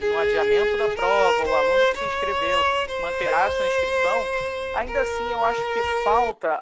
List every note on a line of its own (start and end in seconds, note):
0.00 0.96 G#4
0.96 1.44 A#4
1.45 1.94 C5
1.94 2.87 C#5
2.87 4.81 C5
4.87 6.31 A#4